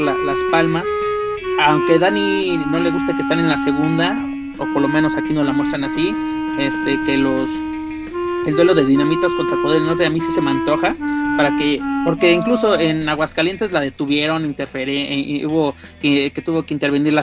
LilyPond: \new Staff \with { instrumentName = "clarinet" } { \time 4/4 \tempo 4 = 148 fis'2 gis'4. fis'8 | f'4 dis'4 cis'2~ | cis'2.~ cis'16 dis'8.~ | dis'4~ dis'16 d'4 dis'4.~ dis'16~ |
dis'1 | f'4 g'4 f'2~ | f'4 e'2 d'4~ | d'4 cis'4 a2 | }